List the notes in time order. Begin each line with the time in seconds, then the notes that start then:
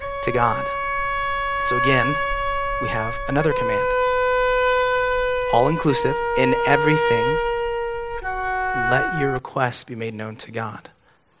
0.00 C#5
3.49 B4
5.88 A#4
8.21 F#4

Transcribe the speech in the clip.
to God. So again, we have another command all inclusive in everything, let your requests be made known to God.